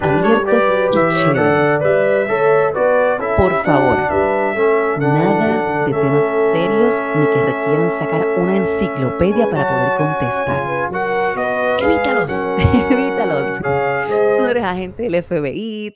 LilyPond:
<<
  \new Staff \with { instrumentName = "trumpet" } { \time 4/4 \tempo 4 = 132 b'8 cis''8 d''4 e''4 fis''4 | e''2 d''4 e''4 | fis''4 e''2 fis''4~ | fis''4 e''2.~ |
e''1~ | e''8 gis''8 a''4 gis''2 | fis''4 dis''4 f''4 fis''4~ | fis''2 f''4 dis''4 | }
  \new Staff \with { instrumentName = "horn" } { \time 4/4 g'8 a'8 b'4. cis''8 d''4~ | d''4 cis''4 b'4 a'8 g'8 | fis'4 b'4 a'2~ | a'1~ |
a'1~ | a'8 b'8 cis''2~ cis''8 b'8 | ais'4 b'2 ais'4~ | ais'2 cis''4 c''4 | }
  \new Staff \with { instrumentName = "trombone" } { \time 4/4 d'4 g'2 a'4 | b'4 a'4 fis'4 e'4 | d'2 cis'4 d'4~ | d'4 cis'2.~ |
cis'1~ | cis'4 fis'2 f'4 | fis'2 gis'4 cis'4~ | cis'2 gis'2 | }
  \new Staff \with { instrumentName = "tuba" } { \time 4/4 g4. fis8 e4 d4 | g4 a4 b4 cis'4 | d'4 g4 a4 d8 e8 | fis8 d8 a2.~ |
a1~ | a8 gis8 fis4 cis'4 cis4 | fis4 b4 gis4 fis4~ | fis2 cis4 gis4 | }
>>